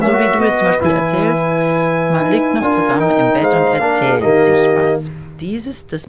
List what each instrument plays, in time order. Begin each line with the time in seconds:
0.00 tuba A#3, trombone C#4, horn C#5, trumpet E5
0.12 trombone F#4
0.38 tuba B3, horn B4, trumpet D#5
0.80 tuba E3, trombone E4, trumpet G#5
2.19 tuba D#4
2.61 tuba D4, trombone F4, horn A#4
2.99 trombone D#4, tuba D#4, trumpet G5
3.39 tuba G#3, horn C5, trumpet F5
3.79 tuba A#3, trombone D4, horn A#4
4.01 horn G#4
4.20 tuba D#3, trombone A#3, horn G4, trumpet D#5